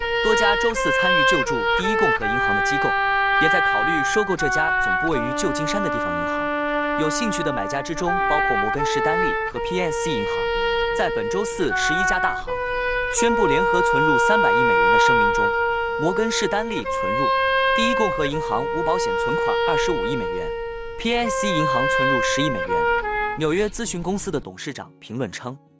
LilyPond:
\new Staff \with { instrumentName = "oboe" } { \time 4/4 \tempo 4 = 82 ais'4 c''4 ais'8 a'8 g'4~ | g'2 fis'4 d'4~ | d'2. g'4 | a'4 ais'2. |
fis'4 b'4 ais'2~ | ais'2. c''4~ | c''4 ais'2.~ | ais'4 c''2 ais'8 gis'8 | }